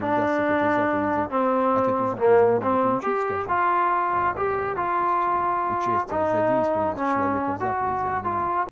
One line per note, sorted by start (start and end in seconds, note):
0.01 1.30 D4
1.30 2.17 C4
2.17 2.61 A#3
2.62 3.02 C4
3.02 3.45 G4
3.48 4.35 F4
4.37 4.76 G4
4.76 6.07 F4
6.10 6.96 D#4
6.96 7.60 C#4
7.60 8.24 F#4
8.24 8.67 F4